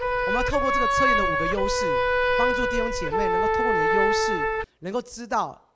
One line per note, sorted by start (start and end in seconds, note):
0.00 0.51 B4
0.51 1.54 C#5
1.56 3.11 B4
3.11 4.64 A4